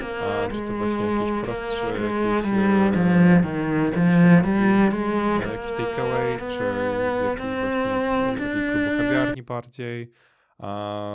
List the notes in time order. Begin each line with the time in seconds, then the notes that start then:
0.00 A#3
0.51 G#3
1.44 A#3
1.97 G#3
2.43 G3
2.95 F3
3.43 D#3
3.95 F3
4.44 G3
4.91 G#3
5.44 A#3
6.39 B3
7.37 C4
8.38 D4